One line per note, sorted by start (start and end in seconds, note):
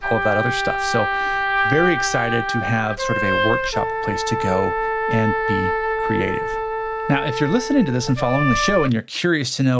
0.01 2.97 G4
2.98 3.72 C5
3.72 8.15 A4
8.15 8.89 D5